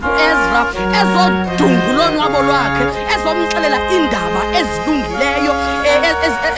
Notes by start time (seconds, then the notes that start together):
0.00 A#3 C#4 F4 A#4
0.70 F#4 A#4 C#5
0.77 F#3
1.46 F3 C5 D#5
1.84 D#3
2.19 C#3 G#4 C#5 F5
2.90 G#3 C5 D#5
5.09 C#5 F5
5.15 C#4
5.84 C4 A#4 F#5
6.04 A#3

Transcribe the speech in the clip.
kuezra ezodunga ulonwabo lwakhe ezomxelela iindaba ezilungileyo eh, ez- ez-